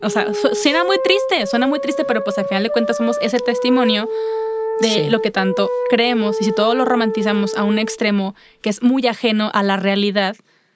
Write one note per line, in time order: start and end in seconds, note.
0.00 0.67 G#4
0.68 1.34 C5
1.36 2.67 C#5
2.67 3.34 D5
3.35 3.98 B4
3.98 5.32 A4
5.34 6.01 B4
6.02 8.02 A4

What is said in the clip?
O sea, suena muy triste, suena muy triste, pero pues al final de cuentas somos ese testimonio de lo que tanto creemos. Y si todo lo romantizamos a un extremo que es muy ajeno a la realidad,